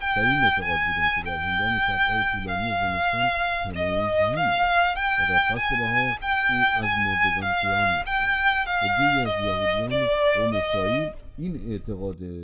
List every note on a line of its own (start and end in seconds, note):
0.00 0.61 G5
0.61 1.23 G#5
1.25 2.47 G5
2.47 3.71 F5
3.75 4.36 D#5
4.36 4.95 F5
4.95 5.55 G5
5.55 6.17 G#5
6.21 6.82 G5
6.82 7.41 G#5
7.41 8.03 F5
8.06 8.66 G5
8.66 9.25 F5
9.25 9.87 D#5
9.90 10.51 D5
10.51 11.13 D#5